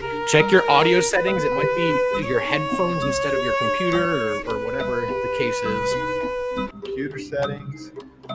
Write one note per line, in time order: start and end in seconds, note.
0.00 1.11 A#4
1.13 2.22 B4
2.22 4.44 C#5
4.46 6.68 B4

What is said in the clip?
Check your audio settings. It might be your headphones instead of your computer or, or whatever the case is. Computer settings.